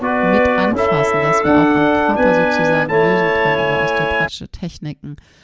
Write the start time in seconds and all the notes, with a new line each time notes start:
0.00 B3 F#4 B4 D5
0.72 C#4 E4 A4 E5
1.43 D4 F#5
2.15 B3 B4 G#5
2.88 A3 E4 C#5 A5
3.57 G#5